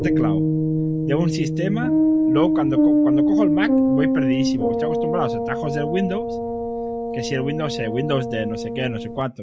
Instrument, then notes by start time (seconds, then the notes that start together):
tuba
0.00 D#3
1.82 D#4
2.74 D4
3.66 C4
4.60 A#3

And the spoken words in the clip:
teclado de un sistema, luego cuando, cuando cojo el Mac voy perdidísimo. Estoy acostumbrado a los atajos del Windows, que si el Windows es Windows de no sé qué, no sé cuánto,